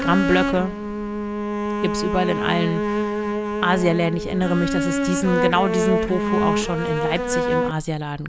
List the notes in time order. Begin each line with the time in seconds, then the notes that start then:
0.00 C#4
0.56 G#3
4.43 C#4
5.24 B3
5.53 A3
6.09 G#3
6.63 A#3
7.16 B3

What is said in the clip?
Gramm Blöcke, Gibt es überall in allen Asialäden. Ich erinnere mich, dass es diesen, genau diesen Tofu auch schon in Leipzig im Asialaden